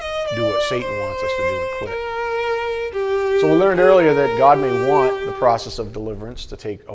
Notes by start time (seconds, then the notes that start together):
0.00 D#5
0.26 D5
0.80 C5
1.85 A#4
2.93 G4
3.75 G#4
3.98 A#4
4.53 G4